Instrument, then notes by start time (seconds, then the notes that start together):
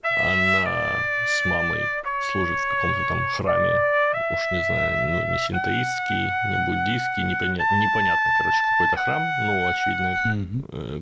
trumpet
0.03 E5
0.65 D5
2.04 C#5
3.46 D5
4.13 E5
5.52 F#5
7.58 A5
8.96 F#5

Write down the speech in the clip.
Она с мамой служит в каком-то там храме уж не знаю, ну, не синтоистский, не буддийский, непонятно, непонятно короче, какой-то храм, но, очевидно, угу.